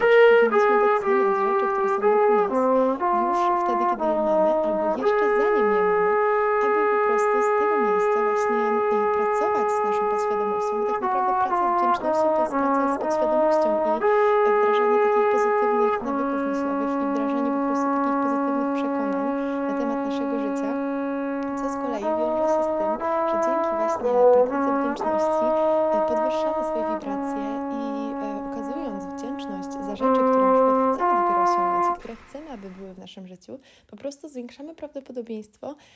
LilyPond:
\new Staff \with { instrumentName = "trombone" } { \time 4/4 \tempo 4 = 60 ais'8 gis'8 g'4 gis'8 c'8 f'4 | dis'4 gis'2.~ | gis'2. fis'8 f'8 | dis'8 cis'8 dis'4 gis'2 |
cis'1~ | cis'2 dis'4 e'4 | b8 cis'8 dis'2 cis'4~ | cis'2 c'4 f'4 | }